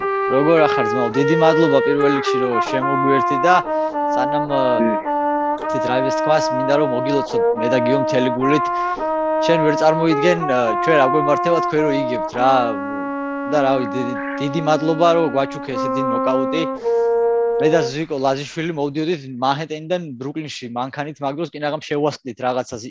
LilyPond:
\new Staff \with { instrumentName = "trombone" } { \time 4/4 \tempo 4 = 107 g'4 gis'4 ais'4. gis'8 | g'8 f'16 dis'16 f'4. dis'8 d'4 | dis'4 d'4 dis'2~ | dis'4 ais8 dis'4. f'4 |
dis'2 gis'8 fis'8 f'4~ | f'4 dis'4 cis'2~ | cis'1 | c'2 ais2 | }